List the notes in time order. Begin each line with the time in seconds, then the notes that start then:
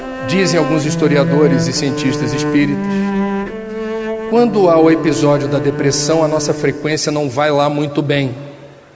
0.00 C4
0.85 E3
1.75 D3
2.59 G3
3.48 A3
4.34 D3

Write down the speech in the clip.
dizem alguns historiadores e cientistas espíritas, quando há o episódio da depressão, a nossa frequência não vai lá muito bem.